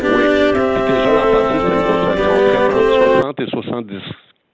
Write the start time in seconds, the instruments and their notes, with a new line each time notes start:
0.00 tuba B3, cello D4, clarinet G4 D5
0.52 tuba C4, cello C4, clarinet E5
1.06 tuba A3, clarinet A4
1.61 tuba F3, clarinet D5
2.14 tuba G3, cello B3, clarinet G4
2.70 tuba A3, cello C4, clarinet C5
2.96 clarinet F#4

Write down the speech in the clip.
Oui. Puis déjà, l'an passé, c'était une grosse année. On traite entre 60 et 70